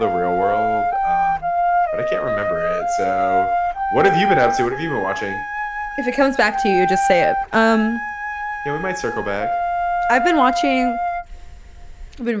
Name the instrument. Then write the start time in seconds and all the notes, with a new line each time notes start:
flute
0.00 F5
0.91 G5
1.41 F5
1.86 D#5
2.79 F5
3.73 G5
4.69 G#5
6.52 G5
7.50 G#5
9.38 F5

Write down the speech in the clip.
the real world. Um, but I can't remember it. So, what have you been up to? What have you been watching? If it comes back to you, just say it. Um, Yeah, we might circle back. I've been watching. I've been